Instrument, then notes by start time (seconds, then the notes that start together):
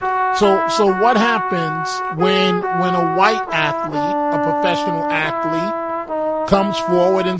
trombone
0.01 F#4
0.43 E4
0.87 F#4
2.20 G#4
2.62 F#4
3.47 E4
3.91 D4
5.23 E4
6.08 D#4
6.50 E4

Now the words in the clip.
so so what happens when when a white athlete, a professional athlete, comes forward and